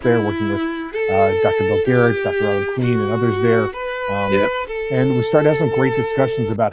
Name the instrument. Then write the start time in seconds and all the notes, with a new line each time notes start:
violin
0.02 E4
0.92 A4
1.85 G4
2.82 F#4
3.73 B4
4.67 A4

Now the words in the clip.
there, working with uh, Dr. Bill Garrett, Dr. Robin Queen, and others there. Um, yeah. And we started to have some great discussions about